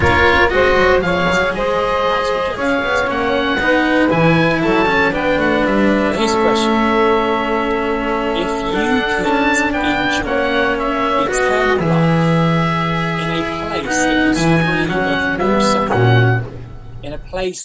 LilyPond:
<<
  \new Staff \with { instrumentName = "oboe" } { \time 4/4 \tempo 4 = 117 cis''4 dis''4 f''4 dis''4~ | dis''4 f''4 fis''2 | gis''4 a''4 g''8 fis''8 e''4~ | e''1~ |
e''4 fis''4 a''4 g''4 | fis''4 e''4 dis''4 e''4~ | e''2. fis''4 | gis''4 fis''4 e''4 fis''4 | }
  \new Staff \with { instrumentName = "saxophone" } { \time 4/4 ais'4 c''4 cis''4 c''4~ | c''4 cis''2 b'4~ | b'4 a'4 b'2 | a'1~ |
a'2. b'4 | cis''2 b'2~ | b'1~ | b'2. fis'4 | }
  \new Staff \with { instrumentName = "cello" } { \time 4/4 f'4 fis'4 gis'2~ | gis'2 cis'4 dis'4 | e'4. cis'8 d'2 | cis'1~ |
cis'4 d'2. | cis'2 fis'4 gis'4~ | gis'2. dis'4 | e'8 dis'8 cis'4 b4 cis'4 | }
  \new Staff \with { instrumentName = "double bass" } { \time 4/4 ais4 gis8 fis8 f8 fis8 gis4~ | gis4 cis'8 b8 ais4 b4 | e4 fis4 b8 a8 g4 | a1~ |
a4 d'4 cis'4 b4 | ais2 b4 e4~ | e2 e'4 b4 | e4 fis4 g4 ais,4 | }
>>